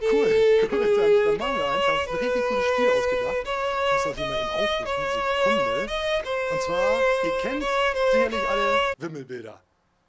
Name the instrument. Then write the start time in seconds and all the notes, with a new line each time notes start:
violin
0.00 A4
0.69 G#4
1.40 C#5
2.06 B4
3.45 C#5
4.17 D#5
4.85 C#5
5.87 D#5
6.24 C5
7.60 C#5
7.94 C5
8.31 C#5